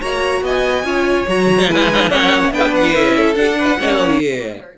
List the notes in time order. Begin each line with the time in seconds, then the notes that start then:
0.00 A#3 F#4 C#5 A#5
0.41 B3 D#5 G#5
0.83 C#4 F4 C#5
1.27 F#3 F#4 A#5
1.68 G#3 E4 B4 G#5
1.90 D#4
2.10 A#3 C#4 C#5 F#5
2.50 B3 D4 B4 G5
2.75 F#5
2.94 C#4 E4 E5
3.16 A4
3.34 D4 F#5
3.58 B4
3.79 A#3 C#4 C#5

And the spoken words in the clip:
Thanks, LaVar, big baller. Fuck yeah. Hell yeah.